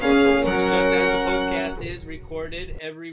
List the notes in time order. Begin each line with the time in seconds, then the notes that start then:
0.00 C#4 G#4 F5
0.44 F#3 A#4 F#5